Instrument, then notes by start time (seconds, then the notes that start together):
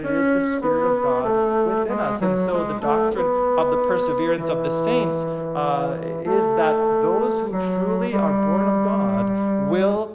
bassoon
0.03 C#4
0.61 B3
1.23 A3
1.88 G#3
2.20 F#3
2.52 G#3
2.80 A3
3.15 B3
4.37 E3
6.24 A3
7.51 F#3
8.11 G3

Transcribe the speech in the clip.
it is the Spirit of God within us. And so the doctrine of the perseverance of the saints uh, is that those who truly are born of God will